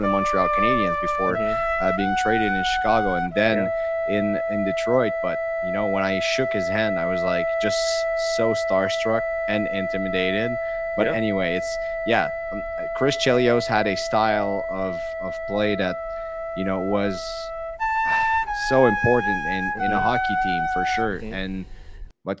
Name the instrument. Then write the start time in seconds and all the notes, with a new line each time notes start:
flute
0.01 D5
1.33 E5
1.97 F#5
3.30 E5
17.79 A5
18.46 G#5
19.77 F#5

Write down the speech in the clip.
the Montreal Canadiens before mm-hmm. uh, being traded in Chicago, and then yeah. in in Detroit. But you know, when I shook his hand, I was like just so starstruck and intimidated. But yeah. anyway, it's yeah. Um, Chris Chelios had a style of of play that you know was uh, so important in mm-hmm. in a mm-hmm. hockey team for sure. Mm-hmm. And but